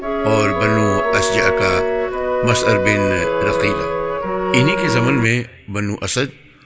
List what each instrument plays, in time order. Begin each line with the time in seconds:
0.00 bassoon C#4, clarinet G#4, oboe C#5, flute E5
0.53 bassoon B3
1.03 bassoon A#3, clarinet F#4
2.10 bassoon B3, oboe B4, flute D#5
3.14 bassoon E3, clarinet G#4, flute C#5
4.21 bassoon F#3, clarinet F#4, oboe A#4
4.76 clarinet E4